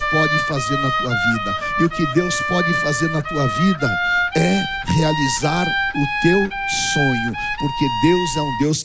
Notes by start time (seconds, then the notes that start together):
0.00 D5
0.55 D#5
1.09 F5
1.33 D#5
1.60 D5
1.90 D#5
2.15 D5
3.24 D#5
3.78 F5
4.31 G5
4.86 A#5
5.41 G5
5.93 G#5
6.50 G5
7.33 G#5
7.57 A#5